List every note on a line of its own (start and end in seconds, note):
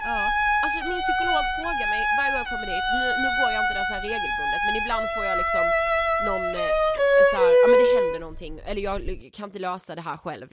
0.00 0.81 G#5
0.81 1.63 F#5
1.63 2.45 G#5
2.45 4.07 F#5
4.07 4.89 G#5
4.91 6.55 E5
6.56 6.97 D#5
6.97 7.37 C#5
7.37 8.19 B4